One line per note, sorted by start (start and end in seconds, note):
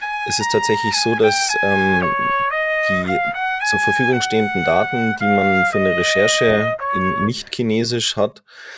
0.00 0.40 G#5
0.40 0.93 A#5
0.93 1.19 G#5
1.23 1.48 G5
1.48 2.01 G#5
2.01 2.50 C#5
2.50 3.03 D#5
3.07 3.34 F5
3.34 3.60 F#5
3.60 4.12 G#5
4.12 5.19 F#5
5.20 5.72 F5
5.72 6.78 D#5
6.79 7.32 C#5